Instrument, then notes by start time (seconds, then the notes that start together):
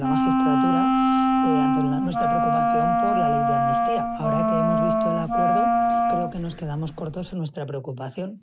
clarinet
0.00 C4
2.11 A#3
4.20 A3
5.27 A#3